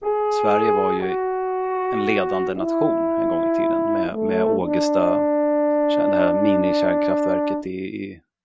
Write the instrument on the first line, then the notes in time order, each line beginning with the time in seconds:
horn
0.01 G#4
1.01 F#4
2.57 E4
4.12 A3
4.60 D4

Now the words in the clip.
Sverige var ju en ledande nation en gång i tiden med, med Ågesta, det här minikärnkraftverket i, i